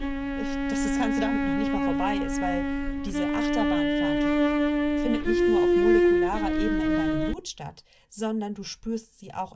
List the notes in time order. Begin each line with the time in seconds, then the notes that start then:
0.00 C#4
3.12 D4
5.24 F4
6.33 D#4